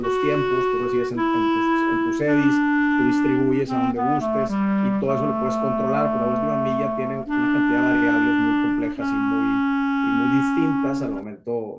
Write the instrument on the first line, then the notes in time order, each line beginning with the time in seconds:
clarinet
0.01 F#4
1.14 E4
2.24 D4
3.65 C4
3.94 B3
4.20 A3
4.48 G3
5.05 A3
7.26 D4
8.96 C#4